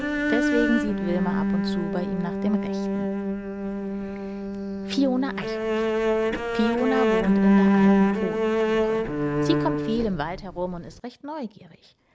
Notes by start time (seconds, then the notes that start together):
0.00 D4
0.88 G3
5.41 A3
6.35 A#3
6.78 A3
7.25 G3
8.14 A3
9.07 D3